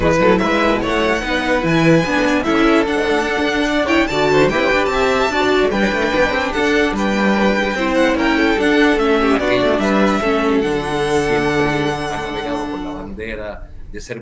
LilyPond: <<
  \new Staff \with { instrumentName = "violin" } { \time 4/4 \tempo 4 = 147 b'4 e''4 fis''2 | gis''2 e''4 fis''4~ | fis''4. g''8 a''4 g''4 | a''2 g''2 |
fis''4 g''2~ g''8 fis''8 | g''4 fis''4 e''4 d''4 | e''2 fis''2~ | fis''1 | }
  \new Staff \with { instrumentName = "violin" } { \time 4/4 gis'8 a'8 b'4 cis''4 b'4~ | b'2 a'2~ | a'4 d''8 cis''8 d''8 c''8 b'4 | e''4 d''4 b'2 |
a'4 b'2 c''4 | ais'8 a'2 g'8 fis'4 | b'4 a'2.~ | a'1 | }
  \new Staff \with { instrumentName = "viola" } { \time 4/4 e'2. dis'4 | e'4 d'4 e'4 d'4~ | d'4. e'8 fis'4 g'4~ | g'4 fis'4 d'2~ |
d'2. e'4~ | e'4 d'4 cis'4 d'4~ | d'4 cis'4 d'2~ | d'1 | }
  \new Staff \with { instrumentName = "cello" } { \time 4/4 e8 fis8 gis4 a4 b4 | e4 b4 cis'4 d'4~ | d'2 d4 e'8 d'8 | c'4 d'4 g8 a8 b8 c'8 |
d'4 g2 c'4 | cis'4 d'4 a4 b8 a8 | g4 a4 d2~ | d1 | }
>>